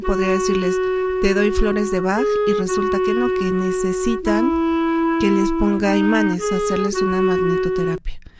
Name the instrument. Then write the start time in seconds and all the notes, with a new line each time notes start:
clarinet
0.01 F#4
2.13 G#4
2.65 F#4
4.22 E4
5.81 D#4
6.37 G#4
6.92 F#4